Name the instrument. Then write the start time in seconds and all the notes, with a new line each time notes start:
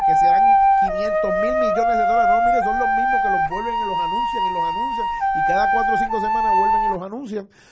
flute
0.00 G5
0.87 D#5
1.74 F5
2.61 G5
3.49 A#5
5.20 G5
6.08 A5